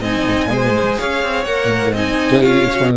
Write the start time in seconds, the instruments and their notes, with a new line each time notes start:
0.00 cello C4, viola D#4, violin D#5 G#5
0.48 cello G#3, viola G#4, violin C5
0.98 cello C#4, violin C#5 F5
1.22 cello C4
1.44 cello A#3, viola A#4, violin F#5
1.92 cello C4, viola D#4, violin D#5 G#5
2.42 cello C#4, viola F4, violin C#5 F5
2.70 viola F#4